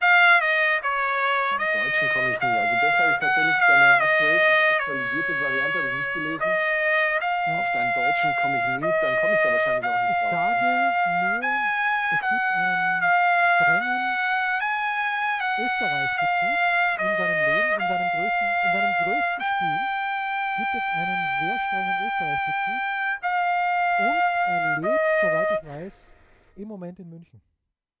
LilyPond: \new Staff \with { instrumentName = "trumpet" } { \time 4/4 \tempo 4 = 75 f''8 dis''8 cis''4 dis''4 f''4 | fis''8 f''8 dis''4 cis''2 | dis''4 f''2 dis''4~ | dis''16 f''2 gis''4 fis''8.~ |
fis''16 f''4 fis''4 gis''4 fis''8.~ | fis''16 f''4 dis''4 f''4.~ f''16~ | f''16 g''2.~ g''8.~ | g''4 f''2 dis''4 | }